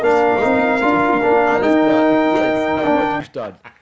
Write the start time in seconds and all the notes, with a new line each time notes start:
0.00 A#3 D4 A#4 F5
0.40 C4 D#4
0.81 D4 F4
1.22 A#3 D4
1.61 D#4 G5
2.81 D4